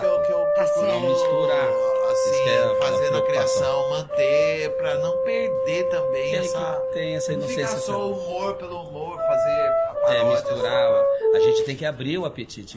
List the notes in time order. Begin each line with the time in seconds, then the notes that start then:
0.00 D5
1.01 C5
4.09 D5
4.58 C5
9.16 E5
9.94 D5
10.43 C#5
10.58 B4
10.70 C#5
11.20 A4